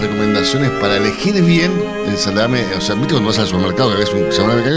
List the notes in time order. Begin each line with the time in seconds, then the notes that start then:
0.00 C#4 G#4 E5
0.59 A#3 G4
1.15 G#3 C4 G#4 D#5
2.34 G3 D#4 A#4
3.53 G#3 G#4 C5
4.10 F4